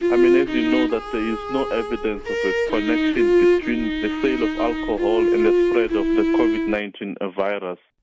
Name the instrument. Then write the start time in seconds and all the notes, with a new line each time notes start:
viola
0.01 F4
0.47 D#4
0.89 G#4
2.25 A#4
2.69 D#4
3.15 F4
3.61 D#4
4.97 F4
5.89 E4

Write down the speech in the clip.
I mean, as you know, that there is no evidence of a connection between the sale of alcohol and the spread of the COVID-19 virus.